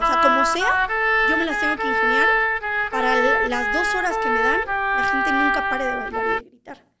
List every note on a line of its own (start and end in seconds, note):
0.00 0.57 E4
0.59 0.88 F#4
0.88 1.46 A4
1.48 1.77 G#4
1.77 2.61 A4
2.61 2.90 G#4
2.91 3.50 A4
3.50 4.08 G#4
4.09 4.66 A4
4.66 6.11 G4
6.11 6.41 A4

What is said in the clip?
O sea, como sea, yo me las tengo que ingeniar para las dos horas que me dan, la gente nunca pare de bailar y de gritar